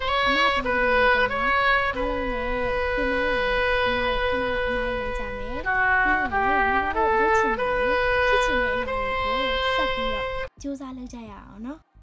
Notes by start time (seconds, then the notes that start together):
0.00 C#5
0.64 B4
1.29 C#5
1.95 B4
5.63 F#4
6.30 G4
6.94 A4
7.57 B4
8.86 C5